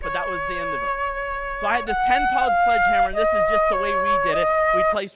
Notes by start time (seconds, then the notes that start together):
0.01 C#5
1.86 F#5
2.46 F5
3.12 D#5
3.72 C#5
4.32 D#5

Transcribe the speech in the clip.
but that was the end of it. So I had this 10 pound sledgehammer, and this is just the way we did it. We'd place